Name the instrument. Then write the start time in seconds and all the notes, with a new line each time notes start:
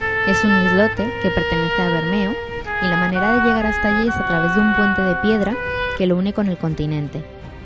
oboe
0.00 A4
0.96 A#4
2.64 G#4
3.13 F#4
3.59 G#4
4.06 F#4
5.50 B4